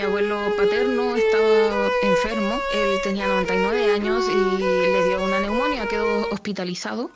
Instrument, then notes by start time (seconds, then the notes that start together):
violin
0.00 G#4
1.14 A4
1.70 B4
2.28 C#5
3.19 B4
3.44 A#4
3.72 G#4
4.03 F#4
4.60 B4
5.17 C#5
5.48 B4
5.78 A#4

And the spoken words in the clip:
abuelo paterno estaba enfermo, él tenía 99 años y le dio una neumonía, quedó hospitalizado.